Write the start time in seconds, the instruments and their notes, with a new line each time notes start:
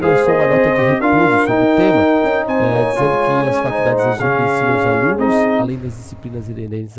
0.00 tuba G#3, trombone G#4, horn C5, trumpet F5
0.25 tuba A#3, trumpet D#5
0.51 tuba C4
0.77 trombone G4
0.99 tuba D4, trombone F4, horn A#4, trumpet F5
1.46 tuba D#4, trombone D#4, trumpet G5
2.23 tuba C#4
2.46 tuba C4, horn C5, trumpet G#5
2.71 tuba A#3, horn C#5
2.95 tuba G#3, trombone F4
3.45 trombone C#4
3.68 trombone D#4, horn C5
3.97 trumpet F#5
4.18 tuba C#3, trombone C#4, horn G#4, trumpet F5
4.69 tuba C#4
5.18 tuba C4, trombone D#4, trumpet D#5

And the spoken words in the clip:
lançou uma nota de repúdio sobre o tema, eh, dizendo que as faculdades Exucre ensinam os alunos, além das disciplinas inerentes